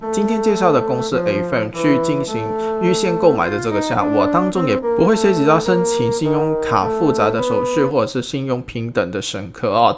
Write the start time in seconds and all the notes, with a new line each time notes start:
0.01 A3
1.11 F3
1.72 E3
2.26 A3
3.42 F4
3.69 D#4
3.98 D4
4.54 C4
4.81 A#3
5.09 A3
5.63 A#3
6.22 D#3
6.80 A3
7.35 B3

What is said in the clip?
今天介绍的公司 A firm 去进行预先购买的这个项目当中，也不会涉及到申请信用卡复杂的手续或者是信用平等的审核哦。